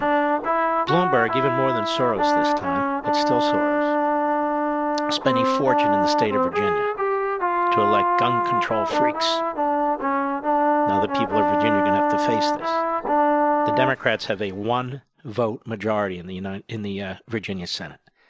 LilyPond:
\new Staff \with { instrumentName = "trombone" } { \time 4/4 \tempo 4 = 138 d'4 e'4 fis'4 e'4~ | e'4 d'4 cis'4 d'4~ | d'1 | c'4 d'4. c'8 gis'4 |
g'4 f'2. | e'8 d'8 e'4 d'4 cis'4 | d'4. cis'8 d'2~ | d'4 e'4 d'2 | }